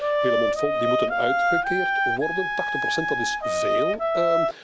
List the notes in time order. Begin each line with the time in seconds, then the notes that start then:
0.00 D5
0.55 D#5
1.09 F5
1.63 G5
2.20 G#5
3.41 D#5
3.98 E5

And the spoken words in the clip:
hele mond vol, die moeten uitgekeerd worden. 80% dat is veel. Uh,